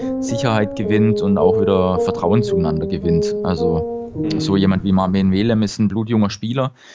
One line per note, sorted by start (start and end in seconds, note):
0.00 0.28 C4
0.28 0.83 C#4
0.83 1.37 G#3
1.37 1.92 A3
1.94 2.21 A#3
2.21 2.47 G#3
2.47 3.02 G3
3.02 3.57 G#3
3.57 4.12 A#3
4.15 4.70 D#3